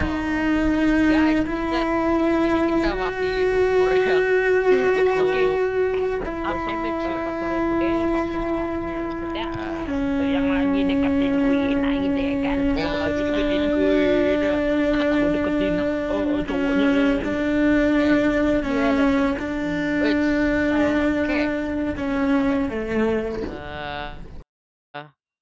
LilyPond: \new Staff \with { instrumentName = "cello" } { \time 4/4 \tempo 4 = 82 dis'2 e'2 | fis'1~ | fis'8 e'2.~ e'8~ | e'4. cis'2~ cis'8~ |
cis'4. d'2~ d'8~ | d'2~ d'8 cis'4 d'8~ | d'4. cis'4 d'4.~ | d'2 cis'4 a4 | }